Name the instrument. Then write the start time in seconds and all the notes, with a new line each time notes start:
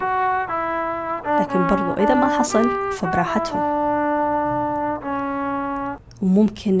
trombone
0.00 F#4
0.48 E4
1.24 D4
1.48 C#4
1.99 D4
2.49 G4
3.04 F#4
3.25 E4
3.50 D4
5.01 C#4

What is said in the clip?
لكن برضو إذا ما حصل فبراحتهم. وممكن